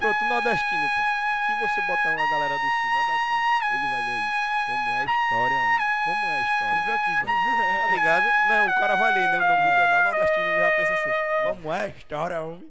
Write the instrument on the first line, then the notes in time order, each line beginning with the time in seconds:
trumpet
0.00 G#5
2.17 A#5
3.61 G#5
5.07 A#5
5.79 G#5
7.26 A#5
7.96 G#5
8.67 F#5
9.40 F5
10.12 D#5